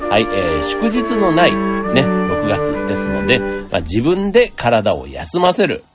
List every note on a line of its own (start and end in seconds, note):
0.00 0.90 A#3
0.00 0.92 D4
0.00 0.45 F4
0.00 0.91 D5
0.45 0.91 G4
0.90 1.36 A3
0.90 1.84 E4
0.90 3.19 A4
0.90 1.83 C#5
1.39 1.84 G3
1.83 2.29 F#3
1.83 3.68 D4
1.83 2.73 D5
2.29 2.73 D3
2.73 3.64 G3
2.73 3.65 B4
3.20 3.66 G4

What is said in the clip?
はい、えー、祝日のない ね、6月ですので、まあ、自分で体を休ませる。